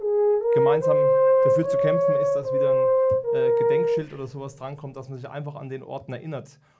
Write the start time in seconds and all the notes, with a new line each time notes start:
0.00 G#4
0.41 A#4
0.81 C5
1.61 C#5
2.43 C5
3.24 A#4